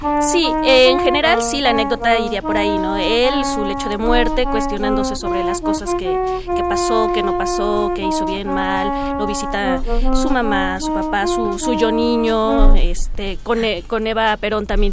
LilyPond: \new Staff \with { instrumentName = "saxophone" } { \time 4/4 \tempo 4 = 150 d'4 dis'4 f'4 ais4 | cis'4 ais4 dis'2 | cis'2 dis'4 cis'4 | c'4 f'4 dis'8 f'8 fis'4 |
f'1 | dis'4 cis'2. | c'8 ais8 c'4 cis'4 dis'4 | f'4 dis'2 cis'4 | }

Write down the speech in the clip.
Sí, eh, en general sí, la anécdota iría por ahí, ¿no? Él, su lecho de muerte, cuestionándose sobre las cosas que, que pasó, que no pasó, que hizo bien, mal, lo visita su mamá, su papá, su, su yo niño, este, con, E- con Eva Perón también